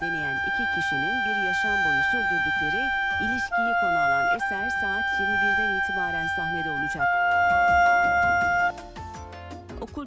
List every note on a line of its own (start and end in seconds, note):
0.00 3.48 G5
3.50 4.37 F5
4.38 6.98 G5
6.98 8.70 F5